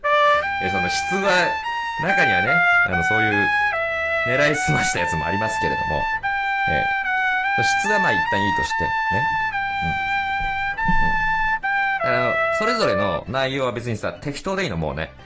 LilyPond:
\new Staff \with { instrumentName = "trumpet" } { \time 4/4 \tempo 4 = 145 d''4 g''2 a''4 | ais''4 g''4 f''4 fis''4 | gis''4 e''2 fis''4 | a''2. g''4~ |
g''4 fis''4 g''4 a''4 | ais''4 a''2 g''4~ | g''2 a''2 | g''4 e''2 d''4 | }